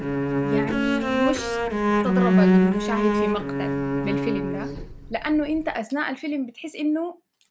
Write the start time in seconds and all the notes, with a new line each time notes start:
0.00 C#3
0.71 C#4
1.01 C4
1.38 A#3
1.71 G#3
2.04 F#3
2.72 G#3
3.40 C#3